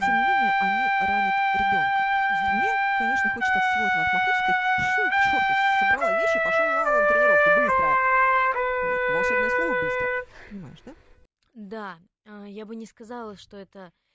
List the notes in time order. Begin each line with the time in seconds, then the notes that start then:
0.00 G5
3.40 F#5
5.10 G5
6.00 E5
6.85 D5
7.68 C5
8.54 B4